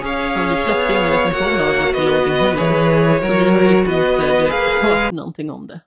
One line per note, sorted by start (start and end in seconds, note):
0.00 0.65 C#4
0.00 1.28 G#4
0.00 1.93 C#5
0.00 1.32 F5
0.67 1.31 B3
1.31 1.94 A#3
1.31 2.56 F#4
1.31 1.93 F#5
1.93 2.57 B3
1.93 3.20 B4
1.93 2.56 D#5
2.56 3.21 E3
2.56 3.20 G#4
2.56 3.85 C#5
3.21 3.85 F#3
3.21 4.48 F#4
3.21 3.84 A#4
3.85 4.50 B3
3.85 5.10 B4
3.85 4.49 D#5
4.48 4.80 A#3
4.48 5.10 G#4
4.48 5.10 F5
4.80 5.10 G#3